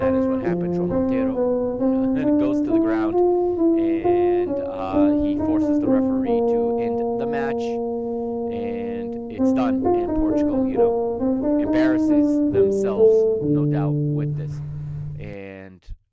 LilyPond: \new Staff \with { instrumentName = "tuba" } { \time 4/4 \tempo 4 = 134 c'4 f4 c'4 b4 | c'4 d'4 e'4 f'4 | e'4 f'4 cis'4 d'4 | dis'8 d'8 c'4 ais2~ |
ais1~ | ais4 c'4 f'8 dis'8 d'8 c'8 | ais4 c'8 d'8 dis'4 d'4 | g4 a4 d2 | }